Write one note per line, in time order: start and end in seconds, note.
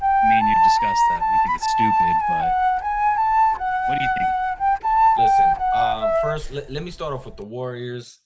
0.00 0.39 G5
0.39 0.78 A5
0.78 1.18 A#5
1.19 1.47 A5
1.47 1.57 B5
1.60 2.20 A5
2.20 2.40 G#5
2.40 2.80 F#5
2.81 3.17 G#5
3.17 3.57 A5
3.57 4.57 F#5
4.57 4.78 G5
4.82 5.17 A5
5.17 5.57 G5
5.57 5.97 F#5
5.99 6.39 E5